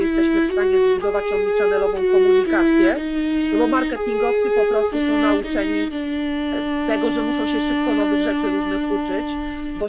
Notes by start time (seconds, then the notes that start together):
0.00 E4
0.49 F#4
1.01 G#4
1.96 F#4
2.45 E4
2.96 D#4
3.95 G#4
4.92 D4
5.44 D#4
5.90 D4